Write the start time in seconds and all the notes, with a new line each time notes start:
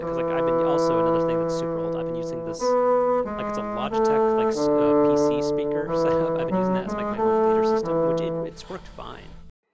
0.00 E3
2.58 B3
3.24 G#3
3.90 A3
4.54 D3
5.85 E3
6.49 F#3
6.86 G#3
7.16 A3
7.82 E3